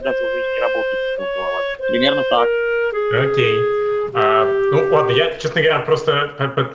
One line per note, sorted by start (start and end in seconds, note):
0.00 1.17 C5
1.17 1.76 C#5
1.79 2.36 C5
2.36 2.92 A#4
2.92 4.10 G#4
4.12 5.30 G4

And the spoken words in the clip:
даже уже и не работают никто в Делаваль. Примерно так. Окей. А, ну ладно, я, честно говоря, просто